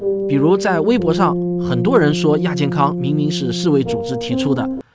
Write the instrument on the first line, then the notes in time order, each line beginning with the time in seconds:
tuba
0.00 G3
0.98 F3
3.85 A#3
4.30 C4